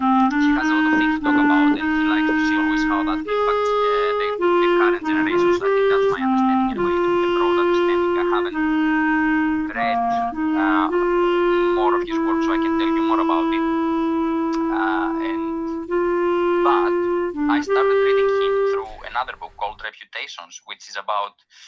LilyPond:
\new Staff \with { instrumentName = "clarinet" } { \time 4/4 \tempo 4 = 102 c'8 d'8 dis'4 d'4 dis'4~ | dis'4. gis'2 f'8~ | f'8 dis'8 f'8 g'4 c'4 f'8~ | f'2~ f'8 dis'4.~ |
dis'8 ais4 dis'4 f'4.~ | f'8 e'2.~ e'8~ | e'2. f'4~ | f'4. d'8 g'2 | }